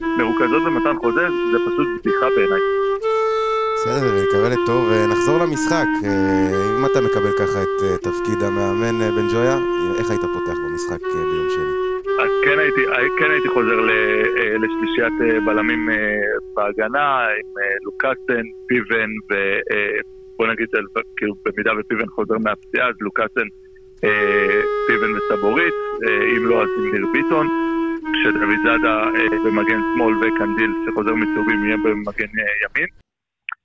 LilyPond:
\new Staff \with { instrumentName = "clarinet" } { \time 4/4 \tempo 4 = 60 e'4 f'4 g'4 a'4 | g'8 f'4 dis'8 d'8 g'4. | f'2. fis'4 | g'4 fis'4. e'8 dis'4 |
fis'1~ | fis'1 | gis'2 fis'4 e'4 | dis'4 e'2 dis'4 | }